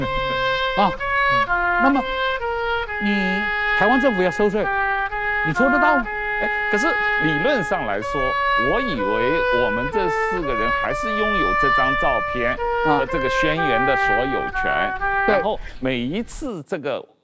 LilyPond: \new Staff \with { instrumentName = "oboe" } { \time 4/4 \tempo 4 = 124 c''2 cis''4 f'4 | c''4 ais'4 gis'2~ | gis'4. g'4 gis'4 f'8~ | f'8 gis'2.~ gis'8~ |
gis'8 cis''2 b'4.~ | b'8 a'4 cis''4 d''4.~ | d''2 ais'4 c''4 | g'2 fis'4 g'4 | }